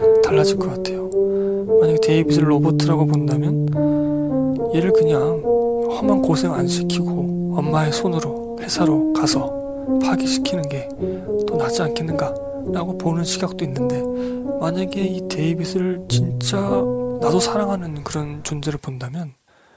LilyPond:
\new Staff \with { instrumentName = "tuba" } { \time 4/4 \tempo 4 = 108 a8 g8 fis4 g4 a4 | d2~ d8. d'4 c'16~ | c'16 ais8 a4 ais4 c'4 f16~ | f4.~ f16 ais2 dis'16~ |
dis'8. cis'4 c'4 cis'4 fis16~ | fis16 gis8 ais4 cis'4 fis4~ fis16~ | fis8. b4~ b16 cis'4 fis4~ | fis4 b,4 b4 ais4 | }